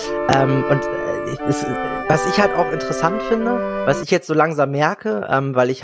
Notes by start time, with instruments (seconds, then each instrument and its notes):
0.00 bassoon D3, clarinet F4, oboe A4, flute D5
1.35 bassoon D4, clarinet A4, oboe D5, flute F#5
1.69 bassoon C4
2.02 bassoon B3, clarinet G4, flute G5
2.37 flute F#5
2.72 bassoon C4, flute E5
3.06 oboe C5
3.38 bassoon G3, oboe B4, flute D5
3.89 clarinet F4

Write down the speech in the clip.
Ähm, und äh, das, was ich halt auch interessant finde, was ich jetzt so langsam merke, ähm, weil ich